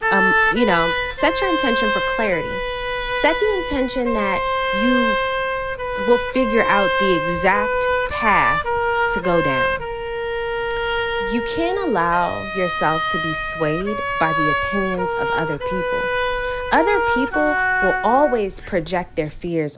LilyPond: \new Staff \with { instrumentName = "oboe" } { \time 4/4 \tempo 4 = 104 a'4 b'4 c''2 | b'2. c''4~ | c''2 b'4 c''4~ | c''4 b'4 d''4 ais'4 |
c''4 ais'2.~ | ais'4 dis''2. | cis''2 ais'4 b'4~ | b'4 ais'4 fis'2 | }